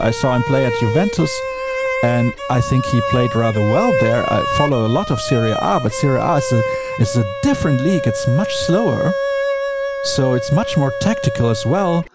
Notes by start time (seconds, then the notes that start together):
0.00 A#4
1.17 C5
2.37 C#5
3.53 C5
4.12 C#5
4.71 D#5
5.89 C5
7.02 C#5